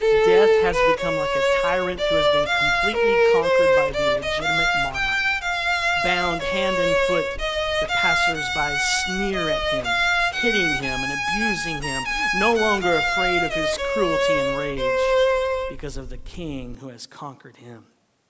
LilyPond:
\new Staff \with { instrumentName = "violin" } { \time 4/4 \tempo 4 = 122 a'4. b'8 cis''2 | d''4 f''4 ais'4 c''4 | d''8 dis''8 f''4 g''4 f''4~ | f''4 cis''2 dis''4 |
f''4 fis''2 dis''4 | f''4 fis''4 gis''2 | ais''8 gis''4 fis''8 f''4. dis''8 | cis''2 c''2 | }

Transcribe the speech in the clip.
Death has become like a tyrant who has been completely conquered by the legitimate monarch. Bound hand and foot, the passersby sneer at him hitting him and abusing him, no longer afraid of his cruelty and rage because of the king who has conquered him.